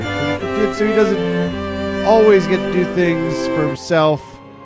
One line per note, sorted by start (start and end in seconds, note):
0.00 0.40 B3
0.00 0.39 D4
0.00 0.39 D5
0.00 0.38 F5
0.39 2.25 C4
0.39 0.76 C4
0.39 0.76 G4
0.39 1.12 E5
0.76 1.13 A3
0.76 1.50 A4
1.12 1.51 F3
1.12 3.00 D5
1.50 3.02 G3
1.50 3.75 G4
2.25 3.00 B3
3.00 3.76 C3
3.00 3.75 E4
3.00 3.76 C5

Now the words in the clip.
including four kids, so he doesn't always get to do things for himself